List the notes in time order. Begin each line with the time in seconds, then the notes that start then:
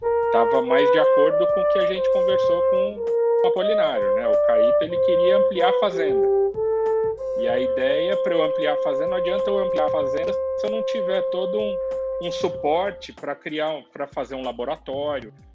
0.02 A#4
0.66 B4
0.97 C5
1.29 D5
1.95 C5
2.96 A#4
3.58 D#5
3.93 C5
4.22 D5
4.89 C5
5.54 B4
5.90 G4
6.53 A4
7.17 C5